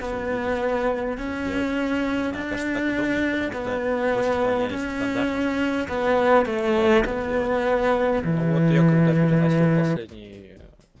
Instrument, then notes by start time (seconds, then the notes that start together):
cello
0.00 B3
1.17 C#4
2.34 D4
3.52 B3
4.70 C#4
5.88 B3
6.45 A3
7.05 B3
8.24 E3